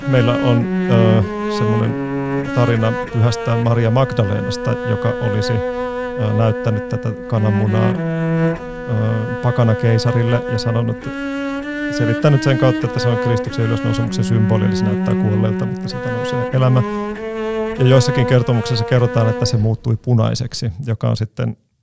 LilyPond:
\new Staff \with { instrumentName = "cello" } { \time 4/4 \tempo 4 = 98 cis'4 fis4 gis4 cis4 | cis'8 b8 ais4 b2~ | b1 | g8 fis8 e4 b2~ |
b2 cis'4 d'4 | dis'4 b4 cis'4 fis4~ | fis2 b4 gis4 | a4 b4 ais4 b4 | }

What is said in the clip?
Meillä on ö, semmoinen tarina pyhästä Maria Magdalenasta, joka olisi näyttänyt tätä kananmunaa pakana keisarille ja sanonut, selittänyt sen kautta, että se on Kristuksen ylösnousemuksen symboli, eli se näyttää kuolleelta, mutta siitä nousee elämä. Ja joissakin kertomuksissa kerrotaan, että se muuttui punaiseksi, joka on sitten